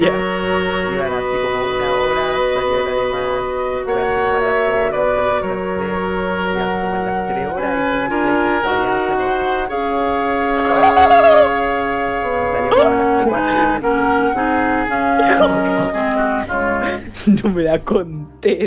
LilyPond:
<<
  \new Staff \with { instrumentName = "flute" } { \time 4/4 \tempo 4 = 113 cis''2 dis''2~ | dis''2.~ dis''16 fis''8.~ | fis''16 e''4 d''4 cis''4.~ cis''16~ | cis''16 fis''2 gis''4.~ gis''16~ |
gis''16 fis''2 f''4.~ f''16~ | f''1 | fis''4 gis''4 fis''2 | f''4 dis''2 cis''4 | }
  \new Staff \with { instrumentName = "oboe" } { \time 4/4 ais'2 b'2~ | b'2.~ b'16 cis''8.~ | cis''4~ cis''16 b'4 ais'4.~ ais'16~ | ais'2~ ais'16 b'4 ais'8.~ |
ais'4~ ais'16 c''4 cis''4.~ cis''16~ | cis''1~ | cis''4 b'4 ais'4 gis'4~ | gis'4 ais'4 gis'8 fis'8 f'4 | }
  \new Staff \with { instrumentName = "clarinet" } { \time 4/4 fis'1~ | fis'1~ | fis'1~ | fis'2.~ fis'16 f'8.~ |
f'16 fis'2 gis'4.~ gis'16~ | gis'1 | cis'4 dis'4 cis'4 dis'4 | cis'2 c'4 gis4 | }
  \new Staff \with { instrumentName = "bassoon" } { \time 4/4 fis2 b2~ | b2.~ b16 ais8.~ | ais4~ ais16 b4 fis4.~ fis16~ | fis2~ fis16 cis'4 d'8.~ |
d'16 dis'2 cis'4.~ cis'16~ | cis'2. b4 | ais4 gis4 ais4 c'4 | cis'4 fis4 gis4 cis4 | }
>>